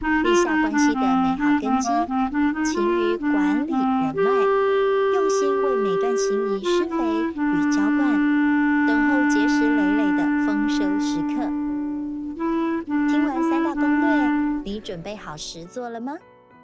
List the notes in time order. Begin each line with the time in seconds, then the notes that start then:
0.01 D#4
0.23 F4
0.46 D#4
0.70 D4
0.93 C4
1.37 D4
1.62 C4
1.83 A#3
2.06 C4
2.30 D4
2.52 D#4
2.73 F4
3.18 D4
3.68 C4
4.13 G4
6.61 F4
6.87 E4
7.34 D4
12.36 E4
12.86 D4
13.31 E4
13.72 D4